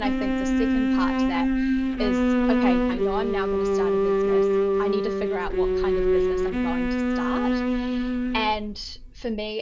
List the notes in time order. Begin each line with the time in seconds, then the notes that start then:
0.00 C4
1.98 B3
2.98 G3
5.52 F#3
6.52 B3